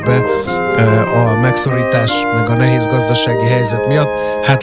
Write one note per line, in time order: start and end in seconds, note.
0.00 0.23 G#3
0.00 0.24 G#3
0.00 0.41 D#4
0.00 0.43 C5
0.24 0.45 G3
0.24 0.44 A#3
0.44 0.65 F3
0.44 0.85 C4
0.44 1.05 G#4
0.44 0.86 F5
0.65 0.85 G3
0.85 1.25 F3
0.85 1.05 F4
0.85 1.26 C5
1.05 1.24 D#4
1.05 1.26 G4
1.24 1.65 A#3
1.24 1.65 D4
1.24 1.67 F4
1.24 1.66 D5
1.65 2.06 C4
1.65 2.08 G4
1.65 2.08 C5
1.65 2.07 D#5
2.07 2.47 D4
2.07 2.47 F4
2.07 3.73 A#4
2.07 2.48 F5
2.47 4.61 D#4
2.47 3.29 D#4
2.47 3.28 G5
3.28 3.70 G3
3.28 3.69 A#5
3.69 4.61 G#3
3.69 4.61 C5
3.69 4.60 G#5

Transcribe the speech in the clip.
be a megszorítás meg a nehéz gazdasági helyzet miatt, hát